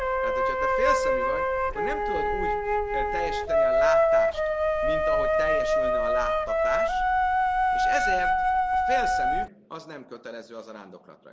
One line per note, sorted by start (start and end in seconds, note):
0.00 1.71 C5
1.74 3.46 G#4
3.46 4.32 E5
4.33 6.46 D#5
6.46 6.88 E5
6.88 9.45 F#5